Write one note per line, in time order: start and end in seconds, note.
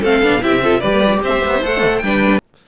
0.00 0.21 A3
0.00 0.23 C4
0.00 0.40 A4
0.00 0.42 F5
0.21 0.41 B3
0.21 0.41 D4
0.41 0.82 C4
0.41 0.61 E4
0.41 0.62 G4
0.41 0.80 E5
0.62 0.81 F4
0.62 0.79 A4
0.79 1.22 G3
0.79 1.61 G4
0.79 1.19 B4
0.79 1.20 D5
1.23 1.43 C4
1.23 2.03 C5
1.23 1.64 E5
1.45 1.62 B3
1.62 2.02 A3
1.62 2.02 A4
1.62 1.97 F#5
1.97 2.39 G3
1.97 2.39 D4
1.97 2.37 G5
2.04 2.39 B4